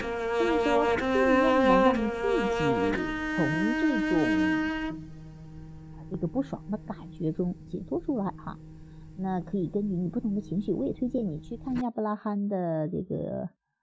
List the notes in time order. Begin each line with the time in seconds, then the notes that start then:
0.00 A#3
0.99 C4
1.95 A#3
2.96 D#4
4.90 D#3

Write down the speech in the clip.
所以说，尽量的让自己从这种啊这个不爽的感觉中解脱出来哈。那可以根据你不同的情绪，我也推荐你去看亚伯拉罕的这个。